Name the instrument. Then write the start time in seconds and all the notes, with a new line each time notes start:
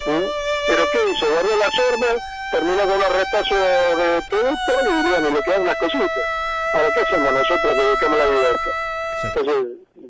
violin
0.00 D5
1.06 A5
2.15 G5
4.30 F#5
5.34 E5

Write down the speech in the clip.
¿Mm? Pero ¿qué hizo? Guardó las formas, terminó con los retazos de producto y bueno, le quedan unas cositas. Ahora, ¿qué hacemos nosotros que dedicamos la vida a esto? Entonces,